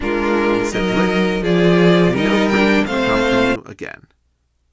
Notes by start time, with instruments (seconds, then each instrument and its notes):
0.00 cello G#3, viola D4, violin F4 A#4
0.71 cello F#3, viola D#4, violin A#4 D#5
1.42 cello F3, viola F4, violin G#4 D5
2.12 cello G3, viola D#4, violin A#4 D#5
2.48 viola D4, violin G5
2.86 cello A3, viola C4, violin C5 F5